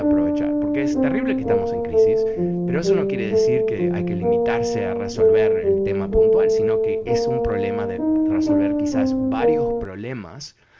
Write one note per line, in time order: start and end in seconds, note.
0.00 0.94 D4
0.95 1.42 C4
1.44 1.91 A#3
1.91 2.37 A3
2.37 2.83 F3
2.83 3.30 G3
3.30 3.77 A3
3.78 4.21 F3
4.21 5.15 A#3
5.16 5.62 A3
5.62 6.09 G3
6.11 7.05 A3
7.06 7.98 A#3
7.98 8.45 D#4
8.46 8.91 D4
8.91 9.38 C4
9.39 9.85 A#3